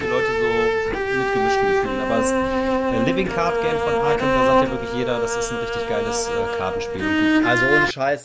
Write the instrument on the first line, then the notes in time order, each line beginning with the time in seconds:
cello
0.00 A4
0.93 G4
1.85 C4
3.27 A#3
4.19 C4
4.66 A#3
6.99 D#4
7.43 F4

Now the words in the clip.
die Leute so mit gemischten Gefühlen. Aber das äh, Living Card Game von Arkham, da sagt ja wirklich jeder, das ist ein richtig geiles äh, Kartenspiel und gut. Also ohne Scheiß,